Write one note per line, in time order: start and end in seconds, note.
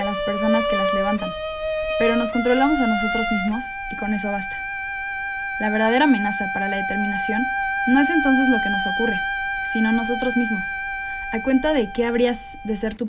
0.00 1.18 D5
1.18 2.33 D#5
2.33 3.50 F5
3.52 12.93 G5